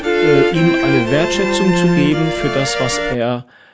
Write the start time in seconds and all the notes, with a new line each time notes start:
0.00 D4 F4 A4 F5
0.53 C4 E4 C5 G5
0.81 A#3
1.03 A3 F4 A5
1.33 G3
1.59 F3
2.11 A#3 D5 F5
2.38 A3
2.64 A#3 A#4
2.90 D4